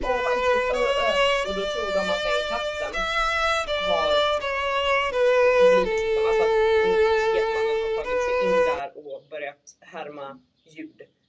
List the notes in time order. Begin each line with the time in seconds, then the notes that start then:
0.02 B4
0.73 C#5
1.45 D5
2.93 E5
3.67 D5
4.40 C#5
5.12 B4
5.84 A4
8.04 B4